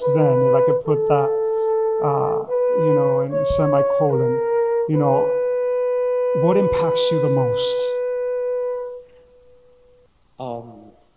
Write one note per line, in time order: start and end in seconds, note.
0.00 0.82 B4
0.85 2.48 A4
2.48 3.29 B4
3.29 4.09 C#5
4.09 4.91 A#4
4.93 9.04 B4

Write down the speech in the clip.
than, if I could put that, uh, you know, in semicolon, you know, what impacts you the most? Um,